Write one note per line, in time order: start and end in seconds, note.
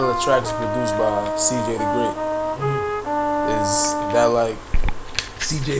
0.00 0.43 F4
0.44 1.74 D#4
1.77 2.15 D4
2.15 2.58 D#4
2.60 3.03 G#4
3.05 4.34 D4